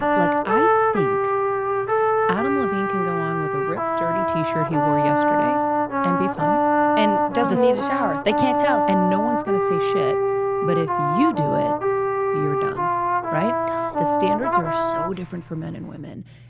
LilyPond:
\new Staff \with { instrumentName = "trombone" } { \time 4/4 \tempo 4 = 127 d'4 a'4 g'2 | a'4 g'2. | e'2 d'2~ | d'8 cis'4 d'2 cis'8 |
b8 cis'4 d'2~ d'8 | g'2. f'4 | d'4 g'2 f'4 | e'4. d'4 e'16 f'16 e'4 | }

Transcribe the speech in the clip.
Like, I think Adam Levine can go on with a ripped, dirty t shirt he wore yesterday and be fine. And doesn't need a shower. They can't tell. And no one's going to say shit. But if you do it, you're done. Right? Done. The standards are so different for men and women.